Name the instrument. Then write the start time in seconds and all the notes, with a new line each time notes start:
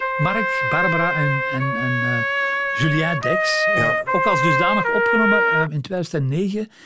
trumpet
0.00 C5
1.59 C#5
3.22 D#5
4.07 C5
4.84 A#4